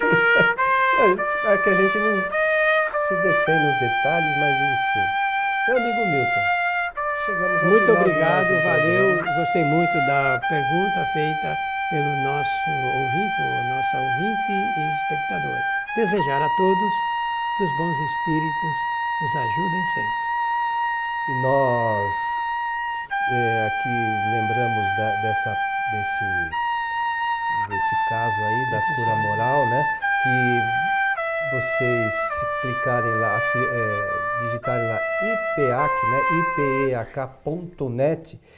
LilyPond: \new Staff \with { instrumentName = "trumpet" } { \time 4/4 \tempo 4 = 52 ais'8 c''8 d''4 dis''8 d''8 g''4~ | g''4 f''4 d''4 dis''4 | f''4 g''2.~ | g''4.~ g''16 gis''16 ais''2~ |
ais''1 | g''2. ais''4 | a''2 g''4 e''4 | d''2 e''4 c''4 | }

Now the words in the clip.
Né? É que a gente não se detém nos detalhes, mas enfim. Meu amigo Milton, chegamos ao muito final obrigado, um valeu. Programa. Gostei muito da pergunta feita pelo nosso ouvinte, ou nossa ouvinte e espectadora. Desejar a todos que os bons espíritos nos ajudem sempre. E nós é, aqui lembramos da, dessa, desse, desse caso aí da Episódio. cura moral, né? Que vocês se clicarem lá, se, é, digitarem lá IPEAC, né, ipeak.net